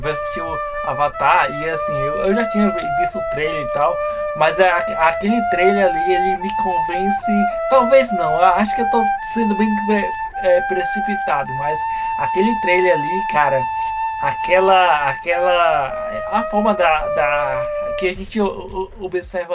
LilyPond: \new Staff \with { instrumentName = "flute" } { \time 4/4 \tempo 4 = 106 d''2 e''4 d''4 | e''4 f''8 e''8 d''2~ | d''16 e''4 f''4 g''4 a''8.~ | a''16 g''8 f''8 e''4 f''4 g''8.~ |
g''16 a''2 g''4.~ g''16~ | g''16 a''2.~ a''8.~ | a''2. g''8 f''8 | dis''2 d''2 | }